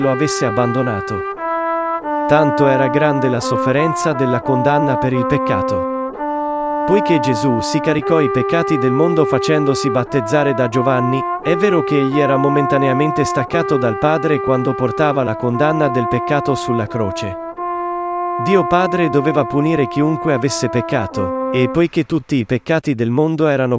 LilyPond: \new Staff \with { instrumentName = "trombone" } { \time 4/4 \tempo 4 = 88 g'2 e'4 d'4~ | d'4 c'8 f'8 e'8 d'4 c'8~ | c'4 d'2~ d'8. g'16~ | g'2~ g'8. e'4 f'16~ |
f'8. g'4 f'2 g'16~ | g'2~ g'16 e'8 f'4~ f'16~ | f'8. e'4 f'2~ f'16~ | f'2 e'4 c'4 | }